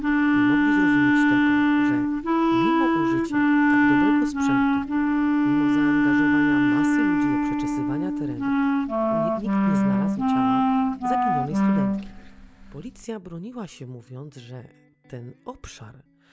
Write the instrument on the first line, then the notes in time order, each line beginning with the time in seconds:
clarinet
0.00 D4
2.23 E4
3.29 D4
4.32 C#4
4.87 D4
8.37 C#4
8.87 A3
9.42 G3
10.17 C4
10.98 B3
11.48 G3